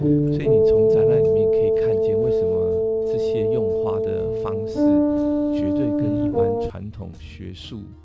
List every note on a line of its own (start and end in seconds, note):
0.00 0.39 D3
0.43 4.75 A3
4.75 6.33 D4
6.33 6.70 A#3